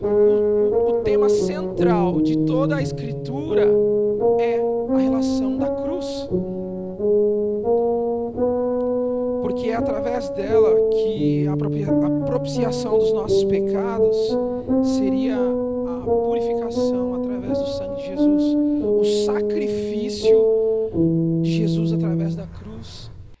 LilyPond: \new Staff \with { instrumentName = "tuba" } { \time 4/4 \tempo 4 = 86 gis4 ais8 gis8 fis8 f8 dis4 | cis4 gis4 ais4 c'4 | cis'4 fis4 gis4 ais4 | b2 cis'4 a4 |
d4 d'8 cis'8 b8 a8 g4 | a8 b8 c'4 b4 ais4 | b4 cis'4 d'4 gis4~ | gis4 a4 e2 | }